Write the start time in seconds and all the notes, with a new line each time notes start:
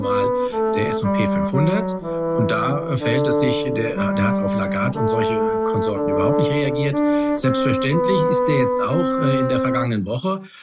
0.00 B3
0.51 A3
1.02 G3
1.51 F#3
2.00 E3
2.98 D3
3.94 G3
4.94 A3
5.93 D3
6.91 D4
7.42 C4
7.89 B3
8.89 C4